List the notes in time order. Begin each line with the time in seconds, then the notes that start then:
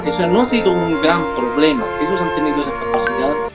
0.00 A#3 D4 A#4 F5
0.47 C4 D#4 A4
0.89 C#4 F4 A#4
1.30 D#4
1.74 F4 A4 C5
2.60 A#3 A#4 C#5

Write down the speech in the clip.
Eso no ha sido un gran problema. Ellos han tenido esa capacidad